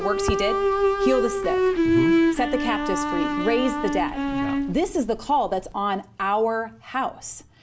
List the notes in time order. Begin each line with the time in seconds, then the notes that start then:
0.00 G4
1.44 F#4
1.76 E4
2.36 D4
4.13 C#4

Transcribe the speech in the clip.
works He did, heal the sick, mm-hmm. set the captives free, raise the dead. Yeah. This is the call that's on our house